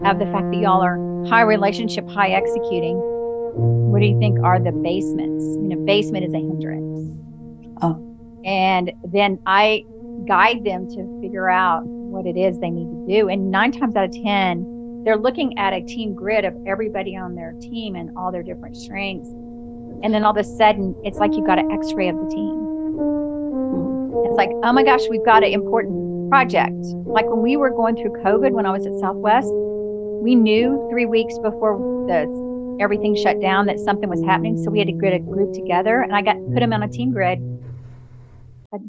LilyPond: \new Staff \with { instrumentName = "tuba" } { \time 4/4 \tempo 4 = 51 f2 ais4 ais,4 | dis2 ais2~ | ais1~ | ais1~ |
ais2 dis'4. d'8 | c'8 ais8 a8 g8 f4 ais4 | g4 gis4 ais4 b4 | gis4 e4 fis4 b,4 | }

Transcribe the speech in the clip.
of the fact that y'all are high relationship, high executing? What do you think are the basements? You know, basement is a hindrance. Oh. And then I guide them to figure out what it is they need to do. And nine times out of 10, they're looking at a team grid of everybody on their team and all their different strengths. And then all of a sudden, it's like you've got an x ray of the team. Mm-hmm. It's like, oh my gosh, we've got an important project. Like when we were going through COVID, when I was at Southwest, we knew three weeks before the everything shut down that something was happening. So we had to get a group together, and I got put them on a team grid. But